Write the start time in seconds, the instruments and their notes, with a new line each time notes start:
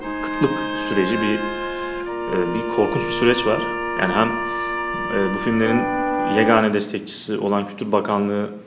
0.00 bassoon G#3, clarinet D#4, oboe C5, flute G#5
1.04 clarinet F4
2.04 bassoon A#3, oboe D5, flute A#5
5.60 bassoon B3, clarinet D4, flute G5